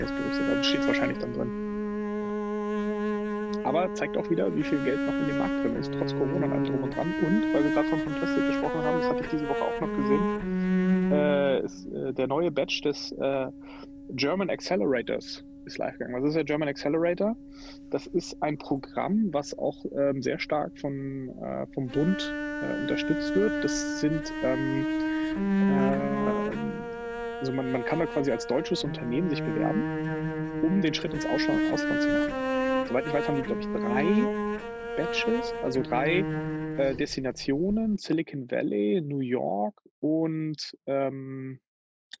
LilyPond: \new Staff \with { instrumentName = "cello" } { \time 4/4 \tempo 4 = 52 cis'4 gis2. | cis'4 cis4 dis'4 cis'8 b8 | ais8 gis8 fis4 cis'2~ | cis'1~ |
cis'2. d'4~ | d'4 dis'4 g8 gis8 ais4~ | ais4 dis2 dis'8 d'8 | c'8 ais8 gis4 ais4 dis4 | }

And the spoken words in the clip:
Berichte. Da steht es wahrscheinlich dann drin. Aber zeigt auch wieder, wie viel Geld noch in dem Markt drin ist, trotz Corona und allem drum und dran. Und, weil wir gerade von Fantastic gesprochen haben, das hatte ich diese Woche auch noch gesehen, äh, ist äh, der neue Batch des äh, German Accelerators ist live gegangen. Was ist der German Accelerator? Das ist ein Programm, was auch ähm, sehr stark von, äh, vom Bund äh, unterstützt wird. Das sind ähm, äh, also man, man kann da quasi als deutsches Unternehmen sich bewerben, um den Schritt ins Ausland, Ausland zu machen. Soweit ich weiß, haben die, glaube ich, drei Batches, also drei äh, Destinationen, Silicon Valley, New York und, ähm,